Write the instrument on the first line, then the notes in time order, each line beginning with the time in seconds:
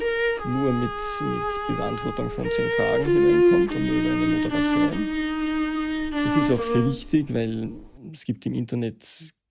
viola
0.00 A#4
0.38 G#4
2.44 A#4
3.05 F4
3.70 D#4
4.50 D4
4.91 D#4
6.12 D4
6.57 A#3